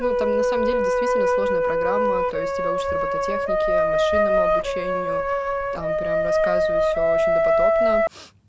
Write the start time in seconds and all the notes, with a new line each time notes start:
0.00 B4
2.32 C#5
3.46 D#5
4.63 C#5
5.79 D#5
6.93 E5